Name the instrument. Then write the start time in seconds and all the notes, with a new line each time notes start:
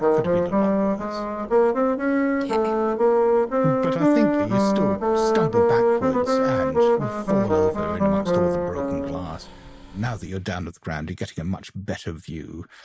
bassoon
0.00 D#3
0.23 F3
0.50 G3
0.97 G#3
1.49 A#3
1.73 C4
1.97 C#4
2.48 A3
2.97 A#3
3.50 C4
3.98 D4
4.49 G3
4.99 A3
5.51 A#3
6.00 C4
6.12 B3
6.25 C4
6.74 A#3
6.98 G#3
7.26 G3
7.47 D#3
7.73 G#3
7.98 G3
8.24 F3
8.73 C#3